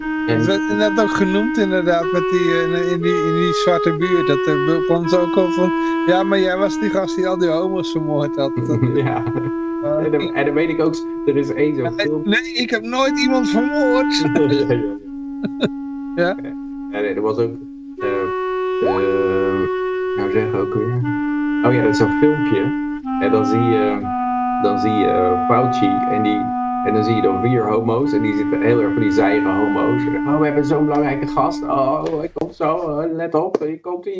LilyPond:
\new Staff \with { instrumentName = "clarinet" } { \time 4/4 \tempo 4 = 60 dis'2 fis'4 gis'4 | fis'4 e'4. dis'8 e'4~ | e'1~ | e'4 d'2 cis'4~ |
cis'2 fis'2~ | fis'4 d'2 c'4 | b1 | d'1 | }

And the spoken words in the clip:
en Het werd inderdaad ook genoemd inderdaad met die, eh, in, die, in die zwarte buurt. Dat uh, begon ze ook al van, ja maar jij was die gast die al die homo's vermoord had. Dat, ja, eh, en, dan, en dan weet ik ook, er is één zo'n nee, film. nee, ik heb nooit iemand vermoord. ja, ja, ja. Ja? Ja, er was ook, eh, eh, nou zeggen ook weer? Oh ja, dat is een filmpje. En dan zie je, dan zie je eh, Fauci en die, en dan zie je dan vier homo's en die zitten heel erg van die zijige homo's. Oh, we hebben zo'n belangrijke gast. Oh, hij komt zo, oh, let op, hier komt hij.